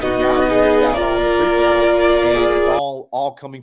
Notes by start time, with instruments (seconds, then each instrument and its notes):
0.00 cello B3, viola D#4, violin F#4 D#5
0.49 violin G#4
0.93 cello A#3, viola F4, violin A#4 D5
2.33 violin G#4